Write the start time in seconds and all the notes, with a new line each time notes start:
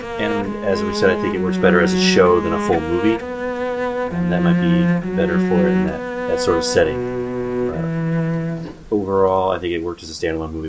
0.00 A#3
0.45 G#3
1.35 F#3
2.27 G#3
2.75 A#3
3.20 B3
4.11 F3
5.02 F#3
5.88 B3
6.82 B2
7.74 E3